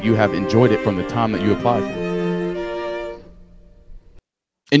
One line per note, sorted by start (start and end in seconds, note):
0.00 0.65 C3
0.00 0.97 D#4
0.00 1.26 G4
0.00 1.29 C5
0.65 0.96 C4
0.97 1.27 A#3
0.97 1.28 D4
1.27 1.59 A3
1.27 1.92 C4
1.27 1.60 F4
1.27 2.54 D#5
1.60 1.92 G3
1.60 1.91 G4
1.92 2.55 F3
1.92 3.19 F4
1.92 2.54 A4
2.54 3.19 A#3
2.54 3.18 A#4
2.54 3.17 D5